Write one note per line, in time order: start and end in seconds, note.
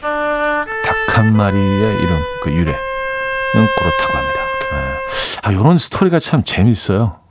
0.02 0.66 D4
0.66 1.32 A4
1.34 2.65 B4
2.65 5.25 C5